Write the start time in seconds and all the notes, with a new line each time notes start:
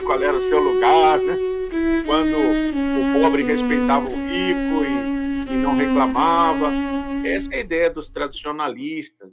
0.00 F#4
1.71 E4
2.04 D#4
2.72 C#4
3.39 B3
4.12 C#4
5.46 C4
6.15 C#4